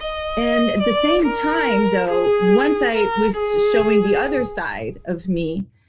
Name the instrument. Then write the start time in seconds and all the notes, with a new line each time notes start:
violin
0.00 D#5
0.79 D5
1.23 A#4
2.08 G#4
2.92 A#4
3.33 G#4